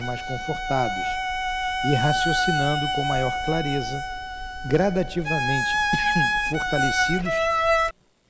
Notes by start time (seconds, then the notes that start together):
0.00 F#5
5.24 G#5
6.54 F#5
7.25 E5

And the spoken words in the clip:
mais confortados e raciocinando com maior clareza, gradativamente fortalecidos